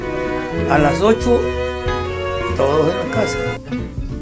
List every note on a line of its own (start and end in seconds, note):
0.00 0.48 B3
0.00 0.50 D#4
0.00 0.50 F#4
0.00 0.75 B4
0.50 1.02 E3
0.50 1.01 E4
0.50 0.77 G#4
0.75 1.02 A#4
0.75 1.01 C#5
1.01 1.54 B2
1.01 3.07 F#4
1.01 2.03 B4
1.01 2.04 D#5
1.54 2.05 B3
2.03 2.56 A#3
2.03 2.54 C#5
2.03 2.56 C#5
2.54 3.07 B3
2.54 3.57 B4
2.54 3.07 D#5
3.07 3.32 A#3
3.07 3.57 G#4
3.07 3.57 F5
3.34 3.57 B3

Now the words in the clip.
A las 8, todos en la casa.